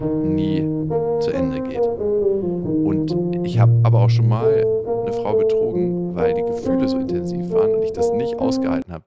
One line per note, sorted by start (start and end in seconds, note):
0.00 0.87 D#3
0.90 1.32 A#3
1.32 1.74 C4
1.74 1.97 A#3
1.98 2.20 G#3
2.20 2.42 G3
2.42 2.64 F3
2.64 3.08 D#3
3.09 3.52 F3
3.52 4.39 A#2
4.39 4.83 A3
4.86 5.28 A#3
5.28 5.72 A3
5.72 6.16 F3
6.18 6.62 A#3
6.65 7.07 C4
7.07 7.50 F3
7.50 7.94 A3
7.97 8.39 A#3
8.39 8.82 C4